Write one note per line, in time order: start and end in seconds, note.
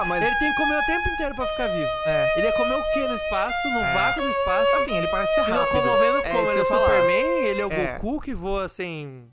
0.00 1.40 G#5
1.40 3.48 D#5
3.48 4.18 F5
4.18 4.88 C#5
4.88 5.54 D#5
5.54 6.24 C#5
6.29 7.69 C5